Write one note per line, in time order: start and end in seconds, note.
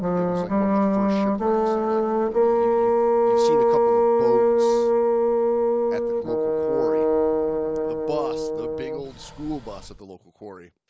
0.00 0.46 F3
0.48 1.38 G3
1.38 2.31 A3
2.33 6.23 A#3
6.23 9.00 D#3